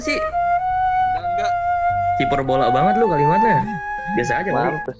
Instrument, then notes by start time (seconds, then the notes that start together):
flute
0.00 D#5
0.31 F5
0.58 F#5
1.21 F5
2.45 F#5
3.02 A5
3.65 G#5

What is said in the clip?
sih? gak enggak. Hiperbola banget lu kalimatnya. Biasa aja kali. Mampus.